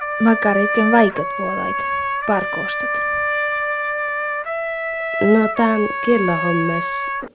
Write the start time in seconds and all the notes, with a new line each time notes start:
0.00 D5
1.13 C#5
2.22 D5
4.44 E5
5.55 C#5